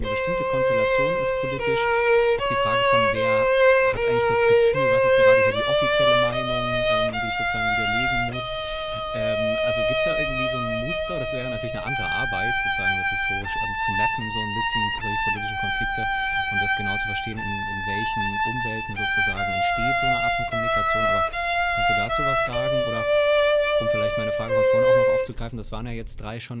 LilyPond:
\new Staff \with { instrumentName = "violin" } { \time 4/4 \tempo 4 = 76 c''2 ais'4 cis''4 | c''4 ais'4 c''4 d''4 | dis''4 f''4. dis''4.~ | dis''2. g''4~ |
g''4 a''4 ais''4 a''8 g''8~ | g''2 a''2 | g''8 f''4. e''4 f''4 | e''8 d''2~ d''8 c''4 | }